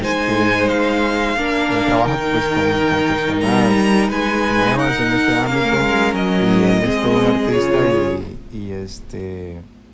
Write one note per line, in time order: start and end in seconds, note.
0.00 1.36 G#3
0.00 1.36 D#4
0.00 1.37 C5
0.00 0.68 G#5
0.68 2.05 F5
1.36 2.04 A#3
1.36 2.03 D4
1.36 4.09 A#4
2.03 3.41 D#3
2.03 5.44 D#4
2.03 3.40 G5
3.40 4.08 G3
3.40 4.08 A#5
4.08 4.75 G#3
4.08 4.77 B4
4.08 4.78 G#5
4.75 5.43 D#4
4.75 6.83 A#4
4.75 5.45 F#5
5.45 5.79 A#3
5.45 6.81 C#4
5.45 6.13 F5
5.79 6.13 G#3
6.13 6.81 F#3
6.13 7.51 D#5
6.81 7.51 G#3
6.81 7.49 C4
6.81 8.21 G#4
7.51 8.19 C#3
7.51 8.20 F4
7.51 8.20 C#5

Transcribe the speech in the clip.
Este, él trabaja pues con, personas nuevas en este ámbito y él es todo un artista y, este